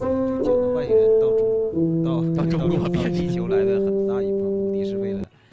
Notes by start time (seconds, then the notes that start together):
0.00 C4
0.45 B3
0.87 A3
1.72 E3
2.63 F3
3.46 G3